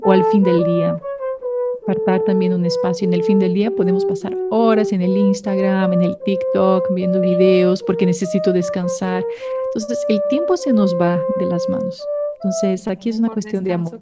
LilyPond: \new Staff \with { instrumentName = "horn" } { \time 4/4 \tempo 4 = 150 a'4 b'8 d''4 cis''8 c''8 b'8~ | b'8 a'2 b'4 a'8~ | a'4 g'4. fis'4 g'8~ | g'8 b'4 c''4 d''4 c''8~ |
c''4. d''2 ais'8~ | ais'8 dis''4 d''8 c''8 ais'4 c''8~ | c''8 d''2 c''4.~ | c''2 d''4 e''4 | }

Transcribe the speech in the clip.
O al fin del día apartar también un espacio en el fin del día, podemos pasar horas en el Instagram, en el TikTok, viendo videos porque necesito descansar. Entonces, el tiempo se nos va de las manos. Entonces, aquí es una cuestión de amor.